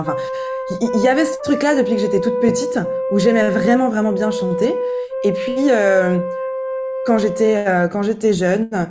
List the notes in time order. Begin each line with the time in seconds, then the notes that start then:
0.04 C5
0.82 B4
1.12 C5
1.39 D5
1.69 B4
2.81 C5
3.98 B4
5.09 C5